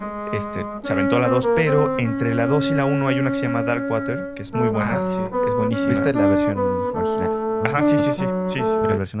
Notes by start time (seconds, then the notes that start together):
0.00 G#3
0.83 C#4
1.22 C4
1.42 A#3
1.65 C4
2.02 C#4
4.52 A3
4.72 G#3
4.89 F#3
5.31 B3
5.70 C#4
6.13 D4
6.54 B3
6.92 A3
7.76 D4
8.17 F#3
8.57 A3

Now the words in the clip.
este, se aventó a la 2, pero entre la 2 y la 1 hay una que se llama Darkwater, que es muy buena, Ah, sí. es buenísima. ¿Viste la versión original? no? Ajá, sí, sí, sí, sí. la versión